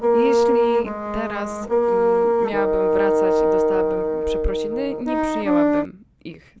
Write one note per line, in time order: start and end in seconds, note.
0.00 0.83 A#3
0.83 1.67 G#3
1.69 2.51 A#3
2.51 5.01 D#3
5.05 5.44 D#4
5.44 5.85 D4